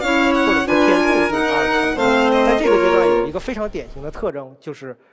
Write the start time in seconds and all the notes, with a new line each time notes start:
0.00 C#4 E4 C#5 F5
0.34 F#5
0.64 D4 F4 B4 G#5
1.01 A#4
1.30 D#4 F#5
1.95 A3 C4 C5 F5
2.31 D#5
2.62 A#3 F4 A#4 C#5